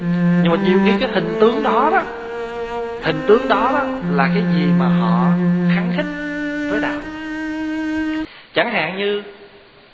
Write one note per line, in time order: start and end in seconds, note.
0.00 0.50 F3
0.50 0.99 G3
0.99 1.99 A3
2.01 3.01 A#3
3.02 4.01 C4
4.01 6.00 F3
6.00 7.00 D4
7.02 8.25 D#4